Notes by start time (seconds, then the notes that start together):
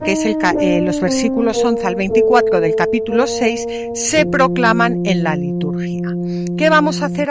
0.00 D#4
0.54 D4
1.05 C4
1.53 A#3
2.09 A3
3.08 A#3
4.15 F3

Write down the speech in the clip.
que es el, eh, los versículos 11 al 24 del capítulo 6, se proclaman en la liturgia. ¿Qué vamos a hacer